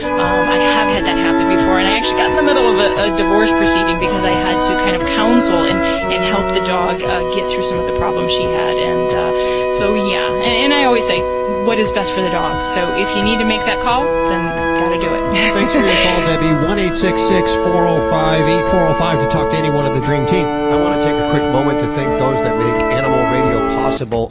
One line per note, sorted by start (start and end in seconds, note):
0.00 0.99 B3
0.00 0.97 D4
0.00 0.99 B4
0.00 0.99 G#5
0.97 1.99 C#4
0.97 1.97 E4
0.97 1.99 A4
0.97 2.99 A5
2.00 3.00 D#4
2.00 3.00 F#4
2.00 5.99 B4
3.00 4.00 E4
3.00 3.99 E4
3.00 4.01 G#5
3.99 5.00 B3
3.99 4.98 D#4
3.99 4.99 F#5
4.98 6.01 C#4
4.98 5.98 E4
4.98 6.99 E5
5.99 6.98 F#3
5.99 11.97 F#4
5.99 6.99 A#4
6.98 13.97 B3
6.98 16.99 B4
6.98 11.97 D#5
11.97 13.97 D#4
11.97 13.97 F#5
13.97 14.97 E3
13.97 19.99 E4
13.97 14.98 G#5
14.98 16.98 G#3
14.98 17.00 E5
16.99 18.99 A3
16.99 22.50 A4
16.99 20.00 C#5
19.00 20.00 A2
19.99 22.00 D3
19.99 22.99 D4
19.99 21.97 F#5
21.97 22.98 A3
21.97 23.97 E5
22.50 23.00 E4
22.98 23.97 A2
22.98 23.97 C#4
22.98 23.52 A4
23.52 23.97 G4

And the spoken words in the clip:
Um, I have had that happen before, and I actually got in the middle of a, a divorce proceeding because I had to kind of counsel and, and help the dog uh, get through some of the problems she had. And uh, so, yeah, and, and I always say, what is best for the dog? So if you need to make that call, then got to do it. Thanks for your call, Debbie. 1 405 8405 to talk to anyone of the Dream Team. I want to take a quick moment to thank those that make Animal Radio possible.